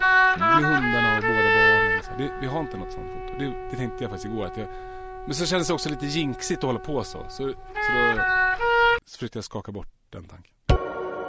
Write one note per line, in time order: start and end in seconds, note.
0.00 0.36 F#4
0.40 0.60 E4
0.61 0.80 F#4
0.80 1.21 G#4
1.21 2.02 A4
2.02 7.73 F#4
7.74 8.15 G#4
8.16 8.56 F#4
8.59 8.99 A#4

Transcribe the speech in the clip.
Mm. Med hundarna och båda barnen och så här. Det, vi har inte något sånt foto. Det, det tänkte jag faktiskt igår att jag, men så kändes det också lite jinxigt att hålla på så. Så, så då så försökte jag skaka bort den tanken.